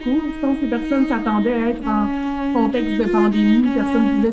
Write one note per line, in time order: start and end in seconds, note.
0.00 1.81 D#4
1.81 2.73 C#4
2.73 3.04 D#4
3.04 3.32 F4
3.32 3.62 D#4
3.64 4.25 C#4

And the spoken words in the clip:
court. Je pense que personne s'attendait à être en contexte de pandémie. Personne ne pouvait